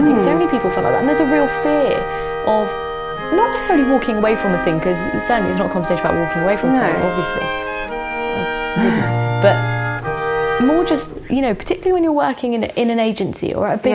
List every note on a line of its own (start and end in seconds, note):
0.00 3.17 D#3
0.00 3.18 A#3
0.00 3.15 G4
0.00 6.35 D#5
3.15 3.70 G#3
3.15 3.71 C4
3.15 4.20 G#4
3.70 4.22 A#3
3.70 4.20 C#4
4.20 5.28 C4
4.20 8.93 D#4
4.20 4.76 G4
4.77 5.81 G#4
5.28 5.79 C#4
5.79 6.85 D#4
5.79 6.85 G4
6.35 6.87 A#4
6.85 7.87 G#3
6.85 7.87 C5
6.85 7.39 F5
7.39 7.65 G5
7.66 7.90 G#5
7.87 8.93 A#3
7.87 9.45 A#4
7.87 8.95 G5
8.96 10.02 A#2
8.96 10.01 D4
8.96 10.01 F5
9.51 10.02 G#4
10.01 11.10 D#3
10.01 11.07 A#3
10.01 11.07 G4
10.01 11.09 D#5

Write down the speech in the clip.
I think so mm. many people feel like that, and there's a real fear of not necessarily walking away from a thing because certainly it's not a conversation about walking away from No. Crave, obviously. But more just you know, particularly when you're working in in an agency or a big